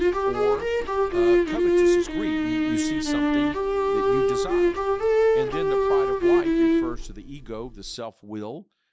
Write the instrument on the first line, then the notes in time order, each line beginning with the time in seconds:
viola
0.00 F4
0.13 G4
0.34 G#4
0.61 A#4
0.86 G4
1.11 F4
1.47 D#4
1.56 F4
2.08 D#4
3.05 D4
3.54 G4
4.49 F4
4.75 G4
5.00 A4
5.51 G4
6.21 F4
6.44 E4